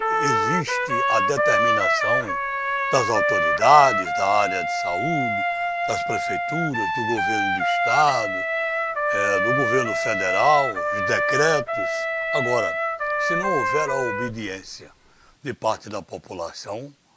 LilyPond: \new Staff \with { instrumentName = "trumpet" } { \time 4/4 \tempo 4 = 134 a'4. b'8 cis''4 d''4 | e''8 d''8 cis''2 d''4 | e''4 f''2.~ | f''2. a''4 |
g''4 f''4 e''2 | d''2 e''2 | d''2 e''2~ | e''4 d''4 c''4 b'4 | }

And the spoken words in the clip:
existe a determinação das autoridades da área de saúde, das prefeituras, do governo do estado, é, do governo federal, os decretos. Agora, se não houver a obediência de parte da população,